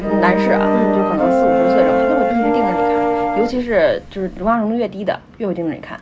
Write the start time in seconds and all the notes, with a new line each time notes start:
0.00 G3 D#4 A#4 D#5
0.59 D4
1.15 A3 C4 C5 F5
2.34 A#3 D4 A#4